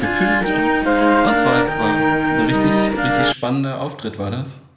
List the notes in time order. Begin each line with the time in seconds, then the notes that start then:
0.00 D4 F4 G#5
0.41 D#4 A#4 G5
0.84 G#3 C5 F5
1.26 A#3 D4 A#4
1.66 D#3 D#4 G5
2.49 G3 D#5
2.92 A#3 D4 F5
3.14 G#4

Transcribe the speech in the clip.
gefühlt. Ja, auch das. Das war, war ein richtig, richtig spannender Auftritt, war das.